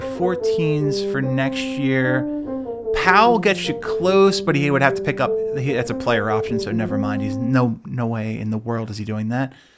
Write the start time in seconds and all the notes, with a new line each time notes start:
0.00 C4
0.20 B3
0.39 A3
0.79 G3
1.23 C4
2.04 D4
2.46 C4
2.65 A#3
2.83 A3
3.04 G3
3.25 F3
3.64 A#3
3.83 A3
4.07 G3
4.46 F3
4.85 G3
5.24 A3
5.67 A#3
5.88 C4
6.07 A#3
6.27 A3
6.48 G3
6.70 F3
6.88 C4